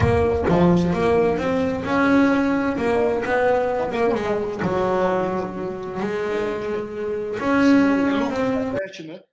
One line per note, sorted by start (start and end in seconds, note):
0.00 0.45 A#3
0.48 0.93 F3
0.93 1.37 A#3
1.37 1.84 C4
1.84 2.77 C#4
2.77 3.23 A#3
3.25 3.91 B3
3.91 4.14 A#3
4.14 4.60 G#3
4.62 6.00 F#3
6.00 7.38 G#3
7.39 8.30 C#4
8.30 8.76 C4